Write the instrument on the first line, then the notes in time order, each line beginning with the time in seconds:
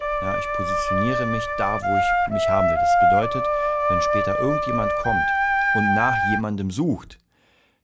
flute
0.00 D5
1.82 F5
2.29 E5
2.75 F5
3.21 D5
5.03 G5